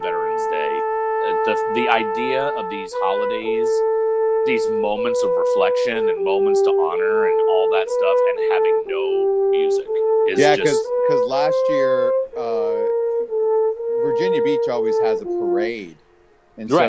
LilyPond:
\new Staff \with { instrumentName = "horn" } { \time 4/4 \tempo 4 = 122 a'1~ | a'2 b'4 a'4~ | a'2 b'2 | a'8 g'4. a'2 |
b'4 a'4 g'2 | a'4 g'8 a'8 b'4 c''4~ | c''4 ais'2 a'4 | ais'2 a'4 f'4 | }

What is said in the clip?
veterans day. Uh, the the idea of these holidays these moments of reflection and moments to honor and all that stuff and having no music is yeah, just because last year uh, Virginia Beach always has a parade, and so,